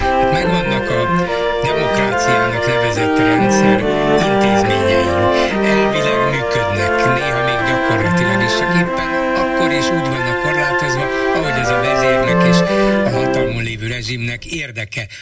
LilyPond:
<<
  \new Staff \with { instrumentName = "clarinet" } { \time 4/4 \tempo 4 = 142 c''2. d''4 | dis''4 f''4 d''4 ais'4 | c''4 d''2 c''4 | d''4 dis''2 d''4 |
f''4 g''2 a''4~ | a''4 g''2. | a''2 g''4 f''4 | e''4 d''2 c''4 | }
  \new Staff \with { instrumentName = "flute" } { \time 4/4 g'4 a'8 ais'8 c''4 ais'4~ | ais'4 c''4 ais'4 g'4~ | g'4 fis'4 g'4. f'8~ | f'4 ais'4 c''4 ais'4 |
c''4 d''4 c''2~ | c''1~ | c''2.~ c''8 d''8~ | d''8 c''4. b'4 g'4 | }
  \new Staff \with { instrumentName = "cello" } { \time 4/4 e'4 f'2. | g'4 f'2 dis'4 | g4 a4 ais4 c'4~ | c'4 g'4 f'2~ |
f'2 e'4 f'4~ | f'4 e'2. | f'2 g'4 a'8 g'8~ | g'4 a'4 g'8 f'8 e'4 | }
  \new Staff \with { instrumentName = "cello" } { \time 4/4 c'4 f8 g8 a8 f8 ais4 | a8 g8 a4 ais4 dis'4 | dis4 d4 g4 a4 | ais8 a8 g4 a4 ais4 |
a4 ais4 c'8 ais8 f8 g8 | a8 f8 c'2. | f'2 e'4 a8 b8 | c'4 f4 g4 c4 | }
>>